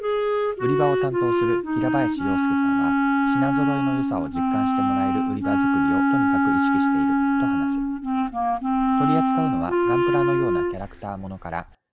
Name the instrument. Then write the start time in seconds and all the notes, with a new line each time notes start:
clarinet
0.00 G#4
0.56 F#4
1.10 F4
1.62 D#4
2.15 C#4
4.31 C4
5.39 C#4
8.02 C4
8.32 A#3
8.61 C4
9.68 F4